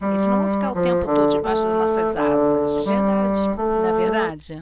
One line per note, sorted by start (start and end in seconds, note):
0.00 0.72 G3
0.74 1.05 F3
1.05 1.41 D3
1.43 2.14 A3
2.15 2.84 D3
2.84 3.56 G3
3.56 4.27 A3